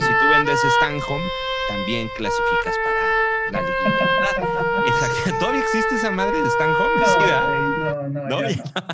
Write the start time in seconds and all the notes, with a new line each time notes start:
0.00 A4
0.44 A#4
0.88 C5
2.23 A#4
2.64 A4
3.53 C5
4.40 A#4
5.29 A4
6.18 A#4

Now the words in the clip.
Si tú vendes Stanhome, también clasificas para la liguilla. Exacto. ¿Todavía existe esa madre de Stan No, ¿Sí, no, no, no,